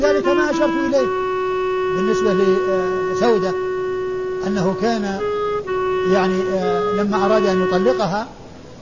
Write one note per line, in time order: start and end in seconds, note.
0.01 0.23 G4
0.23 0.47 F4
0.48 0.94 E4
0.94 5.14 F#4
5.15 5.63 G#4
5.64 6.58 F#4
6.58 7.06 G#4
7.09 8.02 F#4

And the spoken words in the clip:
ذلك ما أشرت إليه بالنسبة لسودة أنه كان يعني آه، لما أراد أن يطلقها